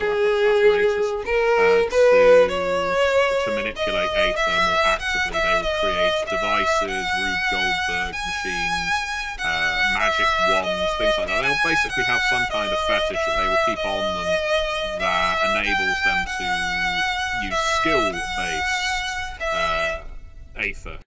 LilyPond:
\new Staff \with { instrumentName = "violin" } { \time 4/4 \tempo 4 = 96 gis'2 ais'4 b'4 | cis''2 dis''4 e''4 | fis''8 e''8 dis''4 e''4 fis''4~ | fis''4 gis''2 fis''4 |
e''4 dis''4 e''16 gis''8. fis''4 | dis''4 e''4 dis''2 | e''4 g''4 fis''2 | e''4 fis''2 e''4 | }